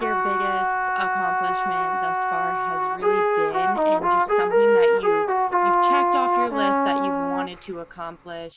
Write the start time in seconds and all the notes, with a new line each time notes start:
0.00 F#4
3.02 G#4
3.53 F#4
3.76 D#4
4.02 F4
4.28 G#4
4.50 A#4
5.02 G#4
5.27 F#4
5.51 F4
6.50 C#4